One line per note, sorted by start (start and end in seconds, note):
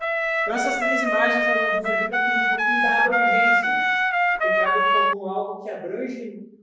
0.00 0.51 E5
0.55 0.81 F#5
0.81 1.05 E5
1.05 1.82 D#5
1.84 2.10 E5
2.11 2.58 F#5
2.58 3.09 G#5
3.11 3.62 F5
3.62 4.12 F#5
4.12 4.38 F5
4.39 4.65 D#5
4.65 5.13 C#5